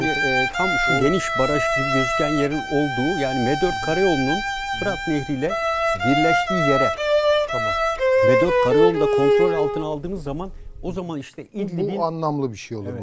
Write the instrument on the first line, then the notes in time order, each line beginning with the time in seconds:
violin
0.00 G5
0.53 F5
1.01 E5
2.50 G5
5.48 E5
5.99 F5
6.46 E5
6.97 D5
7.48 E5
7.99 C5
8.46 B4
8.70 A4
8.94 G#4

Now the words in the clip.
yani e, tam şu geniş baraj gibi gözüken yerin olduğu yani M4 karayolunun Fırat Nehri ile birleştiği yere Tamam. M4 karayolunu da kontrol altına aldığınız zaman o zaman işte İdlib'in Bu anlamlı bir şey olur Evet.